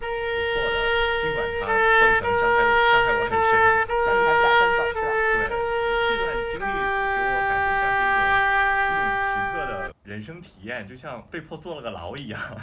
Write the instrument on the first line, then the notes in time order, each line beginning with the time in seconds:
oboe
0.01 A#4
1.67 A4
2.23 A#4
3.30 A4
3.88 A#4
4.94 A4
5.49 A#4
6.59 G4